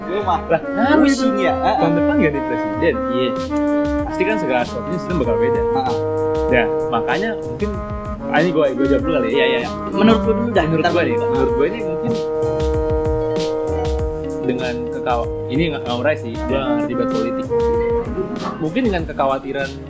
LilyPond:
\new Staff \with { instrumentName = "bassoon" } { \time 4/4 \tempo 4 = 103 gis4 cis'4 c'4 d'4 | dis'4 c'4 d'4 dis'4 | gis4 ais4 dis2~ | dis4 gis4 cis4 cis'8 c'8 |
ais8 gis8 g4 gis4 ais4 | dis1~ | dis1 | dis'8 d'8 c'4 ais4 gis4 | }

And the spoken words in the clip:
Gue mah lah ngaruh itu ya. Ah. tahun depan ganti presiden Iya. pasti kan segala sesuatunya sistem bakal beda ah. nah makanya mungkin ah, ini gue gue jawab dulu kali ya Iya, iya, iya. Menurut lu dulu dah. menurut gue nih menurut gue ini mungkin dengan kekaw ini nggak ngaurai sih gue nggak ngerti banget politik mungkin dengan kekhawatiran